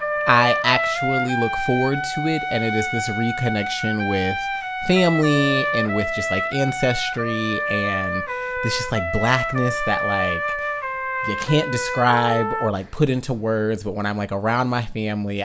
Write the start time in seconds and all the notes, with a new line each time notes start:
0.00 D5
0.64 E5
0.95 F5
1.28 G5
1.91 F#5
3.99 G5
4.62 F#5
4.94 E5
5.22 D5
5.88 E5
6.51 F#5
7.17 D5
8.27 B4
8.94 E5
9.54 D5
10.81 C5
11.47 B4
12.08 A4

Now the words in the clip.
I actually look forward to it, and it is this reconnection with family and with just like ancestry and this just like blackness that like you can't describe or like put into words but when i'm like around my family